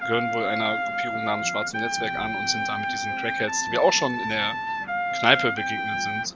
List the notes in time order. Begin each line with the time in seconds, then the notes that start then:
0.00 F5
1.73 G5
3.47 A5
4.87 F5
5.56 G5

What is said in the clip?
gehören wohl einer Gruppierung namens Schwarzem Netzwerk an und sind da mit diesen Crackheads, die wir auch schon in der Kneipe begegnet sind,